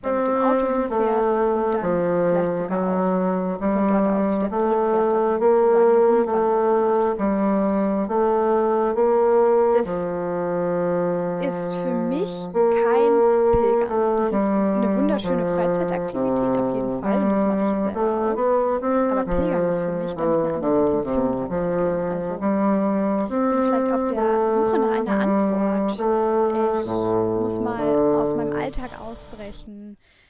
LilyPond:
\new Staff \with { instrumentName = "bassoon" } { \time 4/4 \tempo 4 = 67 c'4 a4 f4 fis4 | g4 a4 ais4 a4 | g4 a4 ais4 f4~ | f2 ais4. a8 |
g4 f4 c4 g4 | a8 b8 c'8 f4 e8 d8 c8 | f4 g4 c'4 a4 | g4 a4 a,4 d4 | }